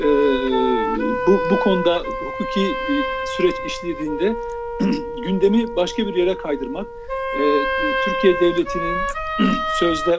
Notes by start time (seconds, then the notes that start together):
0.00 B4
0.50 A4
0.98 B4
2.02 C5
4.05 A#4
7.08 C5
8.64 C#5
9.13 D#5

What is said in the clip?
e, bu bu konuda hukuki e, süreç işlediğinde gündemi başka bir yere kaydırmak, e, Türkiye devletinin sözde